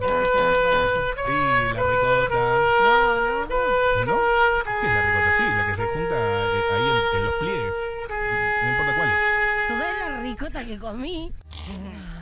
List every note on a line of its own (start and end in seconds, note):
0.00 1.15 B4
1.16 1.74 C#5
1.76 2.30 B4
2.30 3.45 A#4
3.49 4.06 B4
4.06 4.64 A#4
4.65 5.77 G#4
5.77 8.08 A#4
8.09 10.40 G#4